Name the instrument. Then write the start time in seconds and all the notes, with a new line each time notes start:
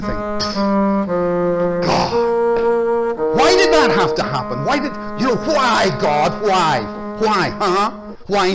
bassoon
0.01 G#3
0.54 G3
1.06 F3
2.10 A#3
3.16 D#3
4.19 G#3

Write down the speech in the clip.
think, God, why did that have to happen? Why did, you know, why, God? Why? Why, huh? Why